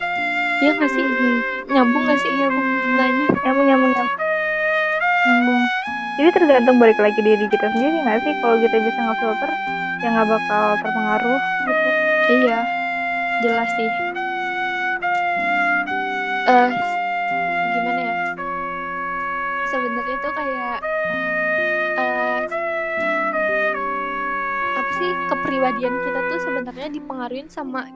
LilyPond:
\new Staff \with { instrumentName = "trumpet" } { \time 4/4 \tempo 4 = 72 f''4 c''4 cis''4 c''4 | cis''4 dis''4 f''8 fis''8 gis''4~ | gis''4 g''2. | gis''4 fis''4 dis''4 f''4~ |
f''4 fis''4 f''4 fis''4 | f''2 cis''2~ | cis''4 dis''2 e''4 | dis''8 cis''2~ cis''8 b'4 | }